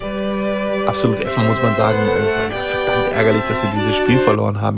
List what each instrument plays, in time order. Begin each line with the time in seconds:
0.00 cello G3, viola G4, violin B4 D5
1.24 cello C4, violin C5 E5
1.87 cello B3, viola A4, violin F#5
2.18 cello A3
2.48 cello B3, viola G4, violin D5 G5
3.12 cello C4, violin E5 A5
3.43 viola F#4
3.63 viola C5
3.74 cello D4, viola F#4, violin D5
4.09 violin C5